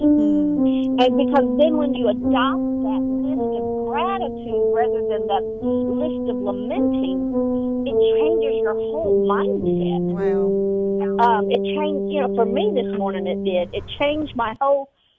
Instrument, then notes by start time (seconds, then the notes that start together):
tuba
0.00 D4
0.56 C4
1.09 B3
2.23 C4
3.36 A#3
4.48 A3
5.61 B3
6.75 C4
7.32 B3
7.89 A3
9.03 G3
9.61 F3
10.17 G3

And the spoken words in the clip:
Hmm. And because then when you adopt that list of gratitude rather than that list of lamenting, it changes your whole mindset. Wow. Um, it changed, you know, for me this morning it did. It changed my whole.